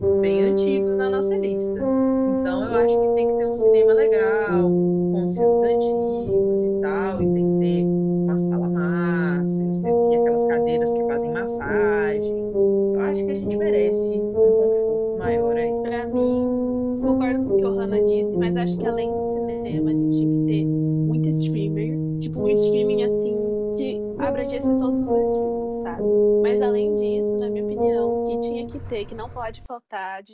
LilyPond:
\new Staff \with { instrumentName = "tuba" } { \time 4/4 \tempo 4 = 67 g2 c'4 ais4 | a4 f4 ais4 g4 | f2. ais4~ | ais4 gis4 g4 gis4 |
a4 ais4 b4 c'8 g8 | gis8 f8 ais4 dis2~ | dis4 gis2 cis'8 c'8 | ais4 gis2 ais4 | }